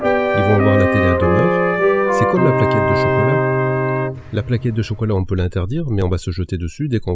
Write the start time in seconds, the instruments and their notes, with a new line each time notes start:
0.00 tuba B3, trombone G4, horn D5, trumpet G5
0.57 tuba C4, horn C5, trumpet D#5
1.20 tuba F3, trombone G#4, trumpet D5
1.77 tuba G3, trombone G4, horn B4
2.07 trombone F4
2.35 tuba C3, trombone D#4, horn G4, trumpet C5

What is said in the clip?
ils vont avoir la télé à demeure. C'est comme la plaquette de chocolat. La plaquette de chocolat, on peut l'interdire, mais on va se jeter dessus dès qu'on